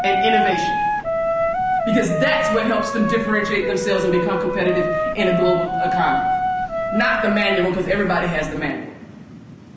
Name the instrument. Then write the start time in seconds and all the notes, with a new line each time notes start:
flute
0.00 F#5
0.50 G#5
1.03 E5
1.53 F#5
1.79 E5
2.07 D#5
2.55 C#5
3.60 B4
4.63 D#5
5.16 E5
5.65 F#5
6.68 E5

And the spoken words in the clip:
and innovation. Because that's what helps them differentiate themselves and become competitive in a global economy. Not the manual, because everybody has the manual.